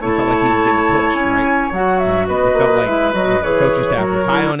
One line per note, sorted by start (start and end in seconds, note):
0.00 1.13 A3
0.00 1.71 E4
0.00 2.27 C#5
0.00 1.14 A5
1.13 1.69 C#4
1.13 1.71 G#5
1.71 2.27 F#3
1.71 2.86 F#4
1.71 1.98 F#5
1.98 2.27 E5
2.27 2.53 B3
2.27 3.96 B4
2.27 2.84 D#5
2.53 2.81 A#3
2.84 3.13 G#3
2.84 3.12 E4
2.84 3.13 E5
3.12 3.41 F#3
3.12 3.40 F#4
3.12 3.42 D#5
3.42 3.96 E3
3.42 3.96 G#4
3.42 4.52 C#5
3.96 4.52 F#3
3.96 4.24 F#4
3.96 4.52 A#4
4.27 4.52 E4